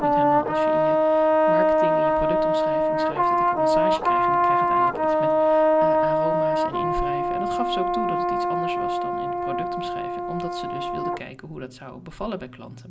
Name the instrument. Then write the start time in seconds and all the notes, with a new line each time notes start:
trombone
0.00 D4
0.46 D#4
3.16 F4
3.55 D#4
4.04 F4
4.95 D#4
6.71 F4